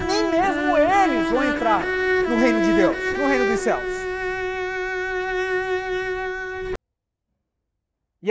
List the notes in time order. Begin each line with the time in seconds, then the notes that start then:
0.00 E4
0.45 D4
0.90 E4
1.35 D4
1.58 E4
1.82 F#4
2.24 E4
2.93 F#4
3.15 G4
3.58 F#4